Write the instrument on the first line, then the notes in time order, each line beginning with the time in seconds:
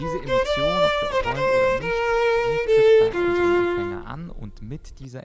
violin
0.00 B4
0.27 C5
0.45 D5
1.11 C5
1.23 A#4
1.35 C5
1.81 A#4
2.66 A4
3.13 F4